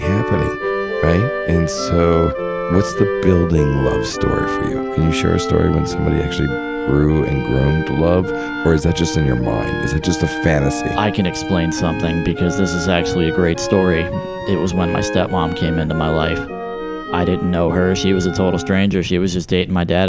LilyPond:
<<
  \new Staff \with { instrumentName = "oboe" } { \time 4/4 \tempo 4 = 102 d''2. e''4 | d''2 c''4 d''4 | e''2 f''2 | g''2 f''4 g''4 |
gis''4 g''4 gis''4 g''4 | gis''4 f''4 fis''4 gis''4 | ais''4 gis''4 fis''4 f''4 | dis''2 f''2 | }
  \new Staff \with { instrumentName = "horn" } { \time 4/4 a'4 b'8 c''8 d''4. c''8~ | c''4 b'4 a'4 g'4~ | g'4 a'2 ais'4~ | ais'1~ |
ais'1 | gis'2 ais'4 cis''4~ | cis''4 c''4 ais'4 gis'4 | ais'4 gis'2. | }
  \new Staff \with { instrumentName = "clarinet" } { \time 4/4 fis'4 g'2. | a'4 g'4 e'4 d'4 | c'2. d'4 | dis'2 d'4 dis'4 |
f'4 dis'4 ais4 dis'4~ | dis'4 cis'4. dis'8 f'4 | fis'8 f'8 dis'4 cis'8 dis'8 f'8 cis'8 | ais8 dis'8 c'4 cis'4 c'4 | }
  \new Staff \with { instrumentName = "tuba" } { \time 4/4 d'4 g8 a8 b8 g8 c'4 | f4 g4 a4 b4 | c'4 a4 f4 ais4 | dis8 f8 g8 dis8 ais4 dis'4 |
d'4 dis'4 d'4 dis'4 | c'4 cis'4 ais4 cis'4 | fis4 gis4 ais8 c'8 cis'8 b8 | fis4 gis4 cis2 | }
>>